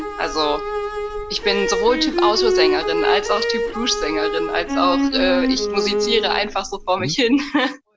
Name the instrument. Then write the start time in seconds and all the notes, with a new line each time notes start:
viola
0.00 G#4
1.42 A#4
1.88 D#4
2.13 F4
2.33 F#4
2.80 G#4
3.25 A#4
3.72 G#4
4.67 C#4
5.11 C4
5.56 G#3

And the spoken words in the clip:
Also ich bin sowohl Typ Autosängerin als auch Typ Duschsängerin, als auch äh, ich musiziere einfach so vor mhm. mich hin